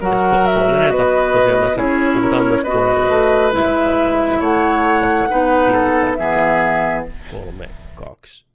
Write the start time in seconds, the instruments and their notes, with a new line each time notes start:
0.00 bassoon F#3, clarinet F#4, oboe A#4, flute F#5
0.45 flute E5
0.89 bassoon B3, oboe B4, flute D#5
1.74 bassoon C#4, clarinet E4, oboe G#4, flute C#5
2.21 oboe A#4
2.63 bassoon B3, clarinet F#4, oboe B4, flute D#5
3.08 bassoon A3
3.51 bassoon G#3, clarinet E4, flute E5
4.39 bassoon A3, oboe C#5, flute F#5
5.29 bassoon B3, clarinet D#4, oboe B4
5.72 oboe A4
6.13 bassoon E3, clarinet B3, oboe G#4, flute E5